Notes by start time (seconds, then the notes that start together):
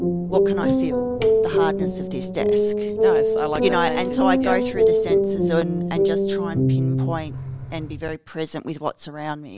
0.00 F3
0.32 G3
0.62 C4
0.90 B3
1.20 A3
1.52 G3
1.78 F#3
2.38 G#3
2.96 A3
3.57 B3
4.16 C4
4.44 B3
4.76 A3
5.08 G3
5.37 F3
5.94 G3
6.54 C3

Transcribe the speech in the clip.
What can I feel? The hardness of this desk. nice. I like you that know, and so I senses, go through the senses and, and just try and pinpoint and be very present with what's around me.